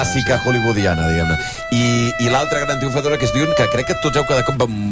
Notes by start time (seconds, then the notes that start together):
0.00 G5
0.77 F#5
1.56 E5
3.04 D5
3.80 E5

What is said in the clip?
clàssica hollywoodiana, diguem-ne. I, i l'altra gran triomfadora que és Dune, que crec que tots heu quedat com